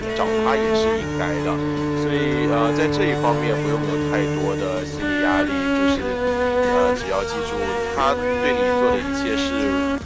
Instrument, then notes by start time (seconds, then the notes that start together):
cello
0.00 A3
1.00 D3
5.00 D4
5.47 C#4
6.00 B3
6.97 A#3
8.00 B3
9.01 C#4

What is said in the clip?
找她也是应该的。所以呃，在这一方面不用有太多的心理压力，就是呃，只要记住他对你做的一切是